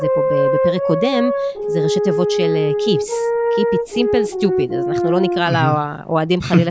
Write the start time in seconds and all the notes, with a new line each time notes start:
0.00 C5
0.75 C#5
1.55 G#4
3.08 A#4
3.91 G#4
4.31 F#4
4.68 F4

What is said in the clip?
זה פה בפרק קודם, זה ראשי תיבות של KISS, Keep it simple stupid, אז אנחנו לא נקרא לאוהדים חלילה